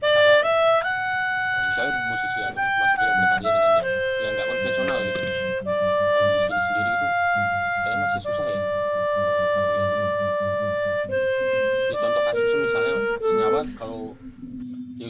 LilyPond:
\new Staff \with { instrumentName = "clarinet" } { \time 4/4 \tempo 4 = 141 d''4 e''4 fis''2~ | fis''2 g''4 fis''4 | e''4 c''2.~ | c''4~ c''16 d''2 f''8.~ |
f''2.~ f''16 d''8.~ | d''1~ | d''2 c''2 | d''4 ais'2 a'4 | }